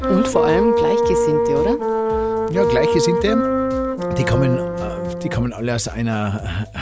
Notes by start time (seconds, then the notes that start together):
0.00 C4
0.32 A#3
1.78 A3
2.53 A#3
3.24 C4
3.96 F3